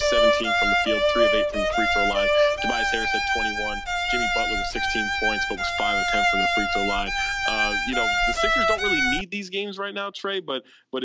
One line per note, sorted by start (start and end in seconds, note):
0.00 0.42 D5
0.44 0.86 F5
0.86 1.50 D5
1.53 1.72 D#5
1.72 2.14 F5
2.14 2.57 D5
2.57 3.85 G5
3.85 4.71 F5
4.74 5.57 G5
5.57 7.06 F5
7.06 7.91 G5
7.92 8.35 F5
8.36 8.77 E5
8.77 9.20 F#5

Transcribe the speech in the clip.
17 from the field, three of eight from the free throw line. Tobias Harris had 21. Jimmy Butler was 16 points, but was five of 10 from the free throw line. Uh, you know, the Sixers don't really need these games right now, Trey, but but